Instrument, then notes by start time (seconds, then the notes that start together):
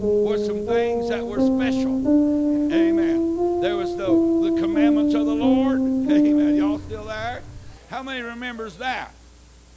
tuba
0.00 G#3
0.66 A#3
1.36 C4
2.04 D4
2.70 E4
3.36 F4
4.07 E4
4.73 D4
5.41 C4
6.05 D4